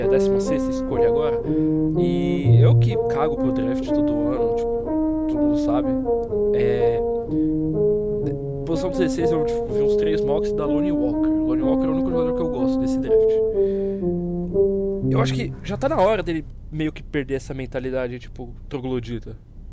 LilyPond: \new Staff \with { instrumentName = "tuba" } { \time 4/4 \tempo 4 = 124 g4 c'4 ais4 dis4 | f4 ais,4 ais4 c'4 | d'4 ais4 dis'4 d'4 | c'8 ais8 gis4 ais4 dis4 |
gis4 cis4 cis'8 c'8 ais4 | gis2 d'4 dis'4 | c'4 b4 c'4 a4 | g4 f4 g4 c4 | }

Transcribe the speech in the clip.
A 16 escolha agora? E eu que cago pro draft todo ano, tipo, todo mundo sabe. É. Posição 16 eu tipo, vi uns 3 mocks da Lonnie Walker. Lonnie Walker é o único jogador que eu gosto desse draft. Eu acho que já tá na hora dele meio que perder essa mentalidade, tipo, troglodita.